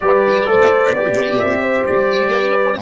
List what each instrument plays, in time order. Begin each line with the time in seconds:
0.00 tuba G3, trombone G4, horn B4, trumpet D5
0.45 tuba A3, trombone A4, horn C5
0.93 tuba B3, trombone G4, horn D5
1.38 tuba C4, trumpet E5
1.61 horn C5
1.85 tuba G3, trumpet D5
2.31 horn B4